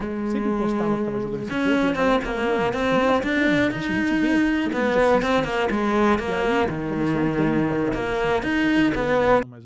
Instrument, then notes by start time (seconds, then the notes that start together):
cello
0.00 G#3
1.50 C#4
1.95 C4
2.24 A#3
2.73 C4
3.23 D4
3.71 D#4
4.72 B3
5.22 C4
5.44 A#3
5.70 G#3
6.18 A#3
6.68 D#3
7.93 A#3
8.43 D#4
8.94 B3